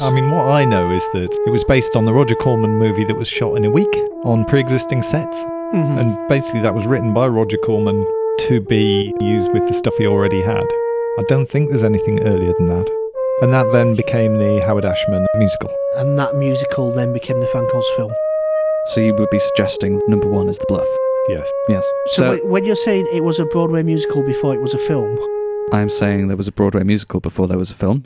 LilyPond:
\new Staff \with { instrumentName = "horn" } { \time 4/4 \tempo 4 = 73 a'4. gis'8 a'2 | gis'4 e'2.~ | e'4 a'4. g'8 f'4 | ais'2 a'2 |
c''4 cis''4 dis''4 cis''4~ | cis''4 c''4 dis''4 cis''4 | gis'4 c''4 cis''4 ais'4~ | ais'4 gis'2. | }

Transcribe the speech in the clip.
I mean, what I know is that it was based on the Roger Corman movie that was shot in a week on pre-existing sets, Mhm. and basically that was written by Roger Corman to be used with the stuff he already had. I don't think there's anything earlier than that. And that then became the Howard Ashman musical. and that musical then became the Frank Oz film. So you would be suggesting number one is the bluff. Yes. Yes. So, So, wait, when you're saying it was a Broadway musical before it was a film, I'm saying there was a Broadway musical before there was a film.